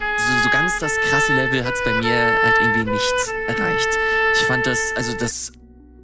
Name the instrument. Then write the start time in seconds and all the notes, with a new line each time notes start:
oboe
0.00 G#4
0.81 A4
1.63 B4
2.03 A4
2.86 B4
3.26 A4